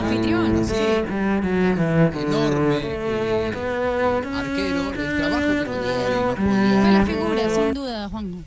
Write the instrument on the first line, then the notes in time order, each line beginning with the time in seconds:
cello
0.00 A2
0.68 A3
1.09 G3
1.42 F#3
1.76 E3
2.12 D3
2.82 A3
3.53 B3
4.23 C#4
4.95 D4
5.65 B3
6.37 G3
7.06 A3